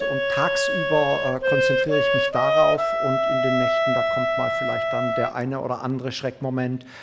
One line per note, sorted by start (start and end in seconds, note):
0.00 1.38 C#5
1.41 1.87 C5
1.88 2.32 C#5
2.32 2.76 D#5
2.76 5.32 E5